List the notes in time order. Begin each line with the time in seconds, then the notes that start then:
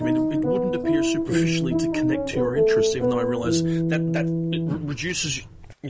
0.00 D#4
0.43 B3
0.83 E4
1.29 E3
1.70 E4
1.92 D#4
2.12 C#4
2.35 B3
2.54 A3
2.99 B3
3.44 E3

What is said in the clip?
I mean, it wouldn't appear superficially to connect to your interests, even though I realize that that reduces you